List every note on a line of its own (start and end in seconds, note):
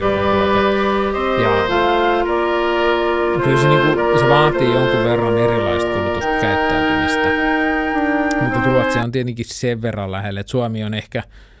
0.00 1.15 G3
0.00 1.67 G4
0.00 1.13 B4
0.00 1.12 D5
1.12 1.43 C4
1.12 2.24 C5
1.12 1.68 D#5
1.43 1.68 A#3
1.67 2.25 A3
1.67 6.19 F4
1.67 2.25 F5
2.24 3.40 A#3
2.24 3.37 A#4
2.24 3.37 D5
3.37 3.94 A3
3.37 3.94 C5
3.37 3.96 C5
3.94 4.51 A#3
3.94 4.52 A#4
3.94 4.52 D5
4.52 5.07 A3
4.52 5.08 C5
4.52 5.10 C5
5.07 5.64 A#3
5.07 8.49 A#4
5.07 6.20 D5
5.64 6.20 A#2
6.20 7.34 D#3
6.20 9.03 D#4
6.20 8.75 G5
7.36 7.92 D#4
7.93 8.48 D4
8.48 9.03 C4
8.48 9.03 C5
8.79 9.03 G#5